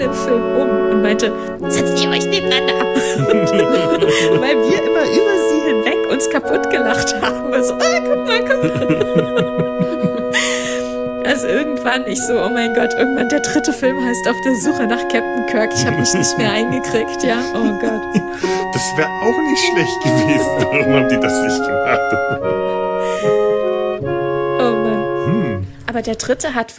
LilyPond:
<<
  \new Staff \with { instrumentName = "clarinet" } { \time 4/4 \tempo 4 = 75 fis'2 cis''2 | e''4 cis''2. | fis''4 dis''2.~ | dis''2.~ dis''16 fis''8.~ |
fis''4~ fis''16 ais''4 gis''4.~ gis''16~ | gis''2. ais''4~ | ais''2 gis''8 fis''8 f''4 | dis''2 cis''2 | }
  \new Staff \with { instrumentName = "horn" } { \time 4/4 cis'2 gis'4 a'4 | b'4 a'2. | cis''4 b'2.~ | b'2.~ b'16 cis''8.~ |
cis''1~ | cis''1~ | cis''4 dis''2 cis''4~ | cis''4 c''4 gis'2 | }
  \new Staff \with { instrumentName = "saxophone" } { \time 4/4 a2 cis'4 fis'4 | e'1 | cis'4 fis'2.~ | fis'1~ |
fis'2~ fis'16 f'4.~ f'16~ | f'2. fis'4~ | fis'2 gis'2 | ais'4 gis'8 fis'8 f'2 | }
  \new Staff \with { instrumentName = "tuba" } { \time 4/4 fis2 f4 fis4 | gis4 a2. | ais4 b2.~ | b2.~ b16 ais8.~ |
ais4~ ais16 fis4 cis'4.~ cis'16~ | cis'2. fis4 | fis'8 f'8 dis'8 cis'8 c'4 cis'4 | fis4 gis4 cis2 | }
>>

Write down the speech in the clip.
im Film um und meinte, setzt ihr euch nebeneinander. Weil wir immer über sie hinweg uns kaputt gelacht haben. So, ah, guck mal, guck mal. also irgendwann, ich so, oh mein Gott, irgendwann der dritte Film heißt Auf der Suche nach Captain Kirk. Ich habe mich nicht mehr eingekriegt, ja. Oh Gott. Das wäre auch nicht schlecht gewesen. Warum haben die das nicht gemacht? Oh Mann. Hm. Aber der dritte hat